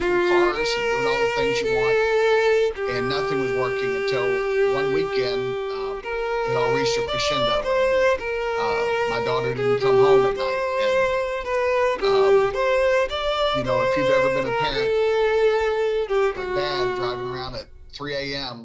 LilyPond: \new Staff \with { instrumentName = "violin" } { \time 4/4 \tempo 4 = 110 f'4 ais'2 a'4~ | a'4 g'2.~ | g'2. ais'4~ | ais'4 d''4 c''4 ais'4~ |
ais'4. gis'8 g'4 c''4~ | c''4 b'4 g'4 c''4 | d''4 c''4. ais'8 a'4~ | a'4. g'8 fis'2 | }